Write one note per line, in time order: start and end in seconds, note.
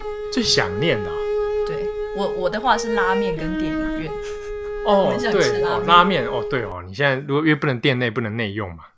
0.00 2.65 G#4
2.72 3.37 A#4
3.37 4.04 D#4
4.05 6.72 G#4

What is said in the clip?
最想念的？对我，我的话是拉面跟电影院。哦，对哦，拉面哦，对哦，你现在如果因为不能店内不能内用嘛？